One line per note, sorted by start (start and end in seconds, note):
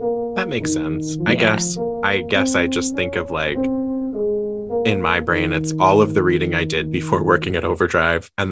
0.00 0.59 A#3
0.60 1.18 D#3
1.18 1.76 F3
1.76 2.34 A#3
2.34 2.93 C4
2.93 3.52 C#4
3.54 4.13 C4
4.13 4.69 G#3
4.69 5.27 A#3
5.27 7.48 D#3